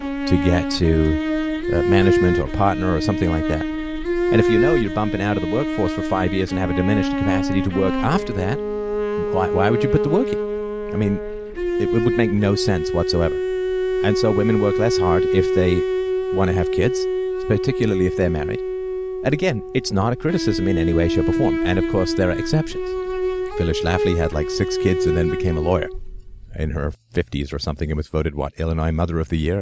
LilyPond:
\new Staff \with { instrumentName = "viola" } { \time 4/4 \tempo 4 = 74 cis'4 dis'4 f'4 dis'4~ | dis'4 f'4 dis'2 | cis'4. c'8 gis2~ | gis2~ gis16 f'4 fis'8.~ |
fis'1~ | fis'1~ | fis'4 e'2. | fis'4 gis'4 fis'2 | }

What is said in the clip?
to get to uh, management or partner or something like that. And if you know you're bumping out of the workforce for five years and have a diminished capacity to work after that, why, why would you put the work in? I mean, it, it would make no sense whatsoever. And so women work less hard if they want to have kids. particularly if they're married. And again, it's not a criticism in any way, shape, or form. And of course, there are exceptions. Phyllis Schlafly had like six kids and then became a lawyer in her 50s or something and was voted, what, Illinois Mother of the Year?